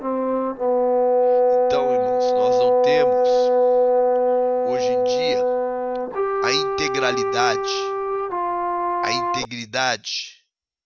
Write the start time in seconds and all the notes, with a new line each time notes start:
0.00 C4
0.55 B3
6.14 G4
8.30 F4